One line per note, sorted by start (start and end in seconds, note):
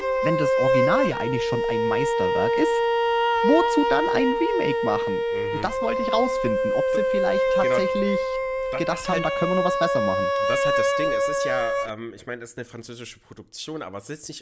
0.00 1.11 C5
1.11 5.64 A#4
5.68 9.05 C5
9.05 11.88 C#5